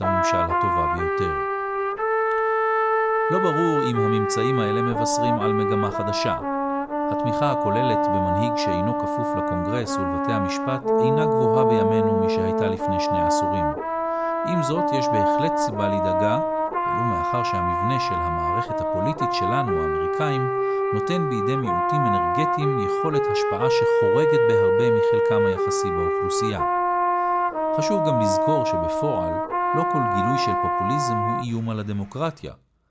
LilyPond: \new Staff \with { instrumentName = "trombone" } { \time 4/4 \tempo 4 = 61 e'8 f'8 g'4 a'2 | g'4 d'8 g'8 e'8 cis'8 d'4~ | d'2 cis'4 a4~ | a4 d'4 e'4 d'4 |
dis'4 f'2 dis'8 f'8 | g'2 f'4 g'8 gis'8 | ais'2 g'4 f'4 | dis'2 f'2 | }